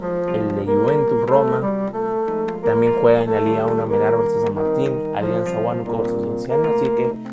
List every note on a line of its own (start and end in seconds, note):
0.00 0.65 F3
0.65 1.28 A#3
1.28 1.60 A3
1.60 1.92 G3
1.92 2.57 A3
2.62 3.24 A#3
3.24 3.87 A3
3.87 4.53 A#3
4.53 5.18 D#3
5.20 5.83 F3
5.83 6.48 A#2
6.48 7.13 A#3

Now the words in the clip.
el de Juventus Roma, también juega en la Liga 1 Melar vs San Martín, Alianza Huánuco vs Cienciano, así que